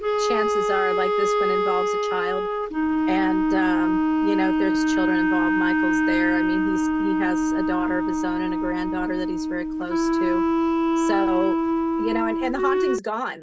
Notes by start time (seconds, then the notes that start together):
0.00 G#4
2.69 D#4
9.87 E4
12.54 F#4